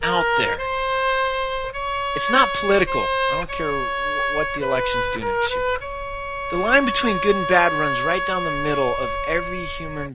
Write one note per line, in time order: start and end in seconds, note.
0.01 0.58 A#4
0.58 1.73 C5
1.73 2.86 C#5
2.86 3.44 C5
3.48 4.60 C#5
4.60 5.18 B4
5.21 5.49 A#4
5.49 5.78 B4
5.80 10.09 C#5